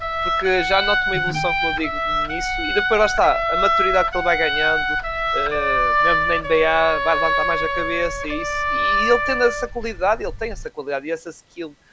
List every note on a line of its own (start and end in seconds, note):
0.00 0.44 E5
0.44 1.33 F#5
1.33 1.79 G5
1.82 2.28 E5
2.28 3.20 F#5
3.22 4.11 E5
4.11 5.03 F#5
5.03 5.49 E5
5.50 6.42 D5
6.42 8.27 C#5
8.28 9.67 D5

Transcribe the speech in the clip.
porque já noto uma evolução, como eu digo, nisso, e depois lá está, a maturidade que ele vai ganhando, uh, mesmo na NBA, vai levantar mais a cabeça e isso, e ele tendo essa qualidade, ele tem essa qualidade e essa skill